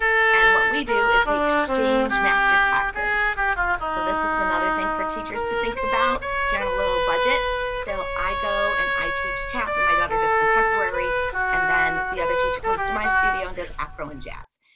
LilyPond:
\new Staff \with { instrumentName = "oboe" } { \time 4/4 \tempo 4 = 143 a'2 ais'4 d'4 | c'4 g'2 gis'4 | g'8 f'8 dis'2.~ | dis'8. ais'4 c''4 cis''4 b'16~ |
b'2~ b'8. cis''4~ cis''16~ | cis''2. d''4 | a'2 b'4 fis'4~ | fis'4 b'4 a'8 g'8 fis'4 | }